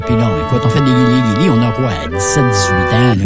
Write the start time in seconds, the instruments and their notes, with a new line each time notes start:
0.00 bassoon A3, clarinet A4, oboe C#5, flute E5
2.10 bassoon B3, clarinet G4, oboe D5, flute G5
2.63 clarinet F#4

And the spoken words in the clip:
Puis non, écoute, on fait des guilis, guilis, on a quoi, à 17, 18 ans, là.